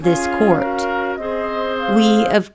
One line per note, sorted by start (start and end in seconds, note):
0.00 1.17 C#4
0.00 0.60 F4
0.00 0.59 G#4
0.00 1.15 F5
0.59 1.19 F#4
0.59 1.18 A#4
1.15 2.35 C4
1.15 2.35 G#4
1.15 2.35 C5
1.15 1.74 D#5
1.79 2.35 F5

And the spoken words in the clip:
this court. We, of